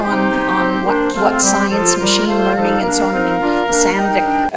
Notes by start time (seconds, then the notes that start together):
0.00 C3 D#4 G4 C5
0.56 C4
0.84 A#3 D4
1.14 A3 C4 F4
1.41 G3 G4
1.70 F3 F4 A4
1.99 G3 A#4
2.25 A3 C5 F5
2.56 F3 D#4 A4
2.80 A#3 D4 A#4
3.11 C4 D#4
3.39 D4 F4
3.66 A#3 D4
3.92 D#4 G5
4.22 D4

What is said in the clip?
on on what what science, machine learning, and so on. I mean, the Sandvik uh,